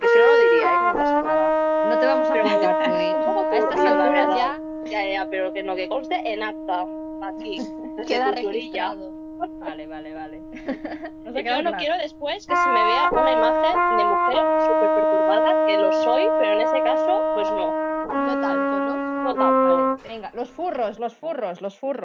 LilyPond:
\new Staff \with { instrumentName = "trombone" } { \time 4/4 \tempo 4 = 96 ais'4 f'8 d'8 dis'2~ | dis'2 d'4 dis'4~ | dis'1~ | dis'1~ |
dis'1 | f'4 dis'4 f'4 dis'4~ | dis'1~ | dis'4 cis'2 c'4 | }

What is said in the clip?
Que si no lo diría, ¿eh? Que no pasa nada. No te vamos a Judith. Un poco A estas la verdad. ya. Ya, ya, pero que no, que conste en acta. Aquí. Queda registrado. Vale, vale, vale. No yo no quiero después que se me vea una imagen de mujer súper perturbada, que lo soy, pero en ese caso, pues no. No tanto, ¿no? No tanto. Vale, venga, los furros, los furros, los furros.